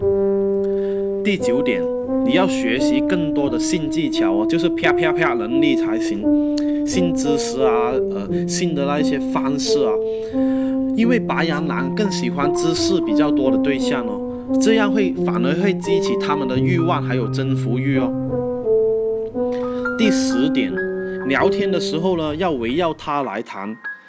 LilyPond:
\new Staff \with { instrumentName = "tuba" } { \time 4/4 \tempo 4 = 87 g2 b4 c'4 | d'4 dis'4 e'4 f'4 | e'4 d'4 c'8 ais8 a8 g8 | f4 c'4 a4 c'4 |
f2 f'8 e'8 d'8 c'8 | b4 c'4 f4 g4 | c2 c'8 b8 a4 | b4 c'4 fis4 g4 | }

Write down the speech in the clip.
第九点，你要学习更多的性技巧哦，就是啪啪啪能力才行，性知识啊，呃，性的那一些方式啊，因为白羊男更喜欢知识比较多的对象哦，这样会反而会激起他们的欲望还有征服欲哦。第十点，聊天的时候呢，要围绕他来谈。